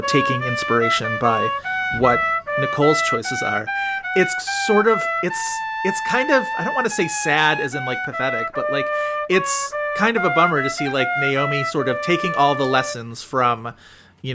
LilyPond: \new Staff \with { instrumentName = "trumpet" } { \time 4/4 \tempo 4 = 148 cis''4 d''4 e''8 d''8 cis''4 | fis''4 e''4 d''4 e''4 | fis''4 g''4 fis''4 g''4 | e''4 a''2.~ |
a''4 gis''2 fis''4 | e''4 d''2 cis''4 | d''4 f''4 e''8 f''16 g''16 f''4 | e''4 d''2. | }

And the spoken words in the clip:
taking inspiration by what Nicole's choices are. It's sort of it's it's kind of I don't want to say sad as in like pathetic, but like it's kind of a bummer to see like Naomi sort of taking all the lessons from you